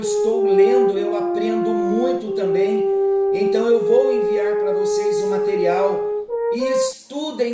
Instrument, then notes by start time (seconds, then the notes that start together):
horn
0.00 G#4
0.30 G4
0.94 F4
2.24 G4
3.68 G#4
6.28 A#4
6.58 C5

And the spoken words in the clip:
estou lendo, eu aprendo muito também. Então eu vou enviar para vocês o material e estudem